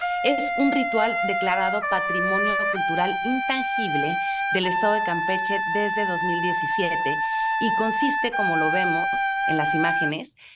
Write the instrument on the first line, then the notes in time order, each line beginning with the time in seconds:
trumpet
0.00 F5
1.82 D5
2.74 G5
4.62 A5
8.32 G5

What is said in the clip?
Es un ritual declarado Patrimonio Cultural Intangible del Estado de Campeche desde 2017 y consiste, como lo vemos en las imágenes,